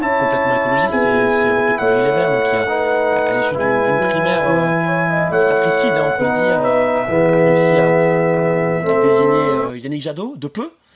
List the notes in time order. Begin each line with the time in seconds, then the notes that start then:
0.00 C#4 E4 C#5 A5
0.89 B3 G#4 G#5
1.78 A3 C#5 F#5
2.68 D#4 B4
3.53 G#3 E4 G#5
3.97 F#3
4.44 E3
4.85 C#5
5.09 D#5
5.30 A3 C#5 F#5
6.17 B3 D#4 B4
6.62 E5
7.07 E3 B3 G#4
8.83 A3 C4 A4